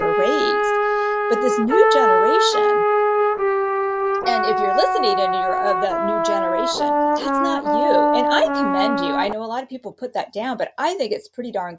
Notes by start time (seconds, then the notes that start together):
0.00 G#4
1.69 A4
2.52 G#4
3.37 G4
4.23 F#4
5.90 E4
6.78 D4
7.21 C#4
7.63 D4
8.44 C#4